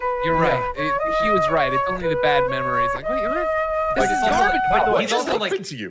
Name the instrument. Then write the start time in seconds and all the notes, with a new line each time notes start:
flute
0.00 B4
0.76 C#5
0.99 D#5
1.48 C#5
2.01 B4
2.47 C#5
3.02 D#5
3.94 F#5